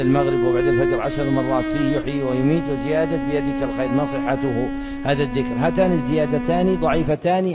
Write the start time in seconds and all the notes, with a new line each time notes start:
0.00 F4
1.03 D#4
2.05 C#4
5.11 B3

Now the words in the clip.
المغرب وبعد الفجر عشر مرات فيه يحيي ويميت وزيادة بيدك الخير ما صحته هذا الذكر؟ هاتان الزيادتان ضعيفتان